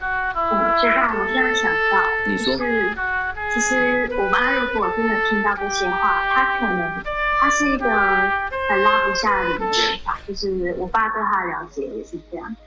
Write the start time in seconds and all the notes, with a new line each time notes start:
0.00 F#4
0.34 E4
1.09 A4
2.59 G#4
2.96 F#4
3.36 G#4
4.10 B4
4.81 A4
5.56 G4
7.04 D5
7.79 G4
8.51 C5
9.26 B4
9.59 A4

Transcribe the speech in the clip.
我知道，我现在想到，你说，是其实我妈如果真的听到这些话，她可能她是一个。拉不下脸的人吧，就是我爸对他的了解也是这样。